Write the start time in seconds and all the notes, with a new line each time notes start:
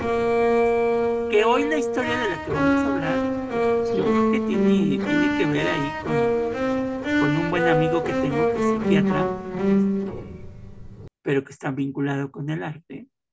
0.00 A#3
2.00 D#4
2.53 C#4
3.01 C4
3.50 A#3
4.05 A3
4.52 G3
5.06 D4
5.55 D#4
6.05 A#3
6.53 C4
7.04 D4
7.55 B3
8.08 C4
8.30 A#3
8.56 A3
8.82 G3
9.07 F#3
9.57 G3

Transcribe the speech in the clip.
Entonces, que hoy la historia de la que vamos a hablar, pues yo creo que tiene, tiene que ver ahí con, con un buen amigo que tengo que es psiquiatra, este, pero que está vinculado con el arte.